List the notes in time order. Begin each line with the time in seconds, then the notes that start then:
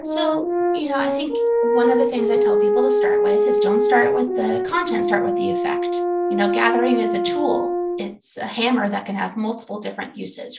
0.00 D#4
0.41 F4
0.81 C#4
1.29 A#4
2.14 G#4
4.27 F#4
4.71 F4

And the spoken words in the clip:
So, you know, I think one of the things I tell people to start with is don't start with the content, start with the effect. You know, gathering is a tool, it's a hammer that can have multiple different uses,